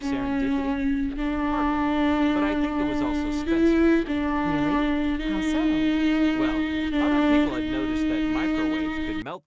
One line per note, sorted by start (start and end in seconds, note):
0.01 1.16 C#4
1.17 3.46 D4
3.46 4.04 E4
4.07 5.19 D4
5.19 6.92 D#4
6.92 7.49 D4
7.51 9.22 D#4